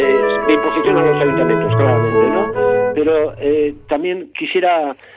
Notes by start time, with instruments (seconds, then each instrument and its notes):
0.00 tuba G#3, trombone E4, horn B4, trumpet E5
0.22 trumpet D5
0.40 tuba A3, horn A4, trumpet C#5
0.84 tuba D3, trombone F#4, trumpet B4
1.24 tuba E3, trombone E4, horn G#4
1.66 tuba A2, horn A4, trumpet C#5
2.08 tuba A3, trombone A3, horn E4
2.53 tuba G#3, trombone B3, horn G#4, trumpet B4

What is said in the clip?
eh, de imposición a los ayuntamientos, claramente, ¿no? Pero eh, también quisiera